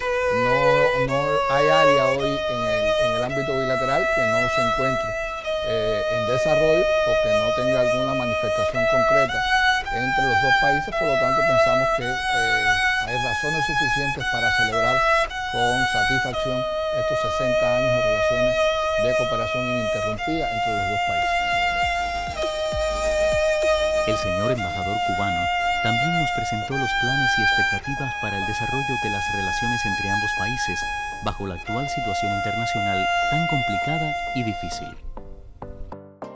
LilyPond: \new Staff \with { instrumentName = "violin" } { \time 4/4 \tempo 4 = 55 b'4 cis''4 dis''4 e''4~ | e''4 dis''2. | e''8 fis''8 g''4 e''4 fis''4 | gis''4 fis''8 e''8 fis''4 dis''4~ |
dis''2~ dis''8 f''4.~ | f''8 dis''2 f''4.~ | f''8 g''4 gis''2~ gis''8~ | gis''4 f''2. | }